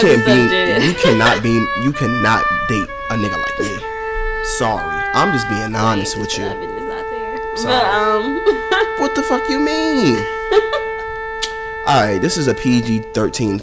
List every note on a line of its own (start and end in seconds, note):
0.00 0.94 A4
0.94 1.41 B4
1.42 1.90 C#5
1.93 2.87 D5
2.87 3.81 C#5
3.81 4.75 A4
4.75 5.70 G4
5.71 13.57 A4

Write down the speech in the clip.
can't be you cannot be you cannot date a nigga like me. Sorry, I'm just being honest with you. put that business out there. Sorry. But um. What the fuck you mean? All right, this is a PG-13